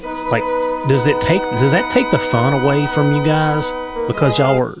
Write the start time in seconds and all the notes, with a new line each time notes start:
0.00 B3 D#4 B4
0.93 F#5
3.94 A#3
4.11 G#3 G#4 D#5
4.36 F5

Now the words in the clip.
like, does it take does that take the fun away from you guys because y'all were